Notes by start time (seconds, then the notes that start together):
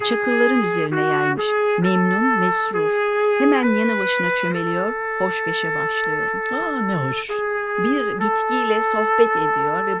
0.00 G#4
0.91 F#4
1.37 G#4
1.83 A4
2.73 G#4
3.62 B4
4.54 A4
7.29 G#4
8.19 A4